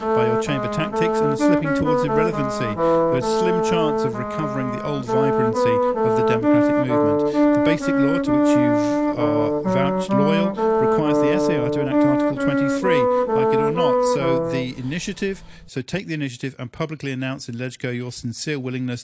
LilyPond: \new Staff \with { instrumentName = "bassoon" } { \time 4/4 \tempo 4 = 131 a4 gis4 a4 d'8 cis'8 | b8 a8 gis4 e4 a4~ | a4 gis2 a4 | b4 a4 d'4 d4 |
d'4 cis'4 d'2 | d4 fis4 g4 a4 | d2 d'4 cis'4 | b4 a4 b4 e4 | }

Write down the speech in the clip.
by your chamber tactics and are slipping towards irrelevancy. There is slim chance of recovering the old vibrancy of the democratic movement. The basic law to which you've are vouched loyal requires the SAR to enact Article 23, like it or not. So the initiative, so take the initiative and publicly announce in LegCo your sincere willingness